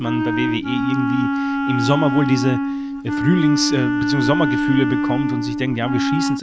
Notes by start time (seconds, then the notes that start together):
0.00 D#4
0.61 C#4
3.04 D4
5.80 C#4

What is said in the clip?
man bei WWE irgendwie im Sommer wohl diese äh, Frühlings- äh, bzw. Sommergefühle bekommt und sich denkt, ja, wir schießen es